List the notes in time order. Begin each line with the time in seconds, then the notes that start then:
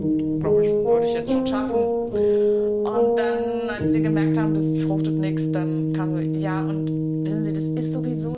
0.00 D#3
0.44 G#3
0.84 A#3
1.27 C4
1.69 A#3
2.12 G#3
2.92 A#3
3.80 D#3